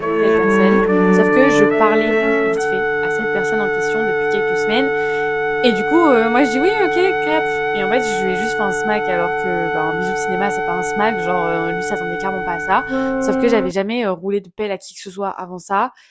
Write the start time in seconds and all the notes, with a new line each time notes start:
0.00 A3 E4 A4 C#5
0.41 G3
0.85 F#3 D4 D5
1.30 D3
1.70 A3 E5
2.16 C#4
2.56 D3 D4 F#5
12.86 C4